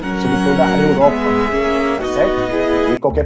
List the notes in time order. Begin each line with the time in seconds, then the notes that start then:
0.00 F#3 C#4 A#4 F#5
1.00 G#3 B3 G#4 E5
1.50 A#3 C#4
1.99 B3 D#4 F#4 D#5
2.50 E4 G#4